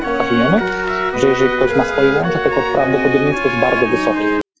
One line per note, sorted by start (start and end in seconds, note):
0.00 0.58 A#3
0.00 0.57 C#4
0.00 0.57 C#5
0.00 0.83 F#5
0.58 1.12 F#3
0.58 1.68 F#4
0.58 1.12 A#4
0.86 1.12 E5
1.12 1.67 B3
1.12 2.21 B4
1.12 1.67 D#5
1.68 1.93 A#3
1.68 2.23 G#4
1.68 2.23 F5
1.93 2.20 G#3
2.21 2.80 A#3
2.21 3.34 F#4
2.21 2.76 C#5
2.21 2.50 F#5
2.50 2.78 A#5
2.77 3.33 C4
2.77 3.31 D#5
2.77 4.41 G#5
3.31 3.88 C#4
3.31 3.85 F4
3.31 4.14 C#5
3.85 4.17 F#3
3.85 4.40 D#4
4.15 4.41 G#3
4.15 4.41 C5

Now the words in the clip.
pokazujemy, że jeżeli ktoś ma swoje łącze, to to prawdopodobieństwo jest bardzo wysokie.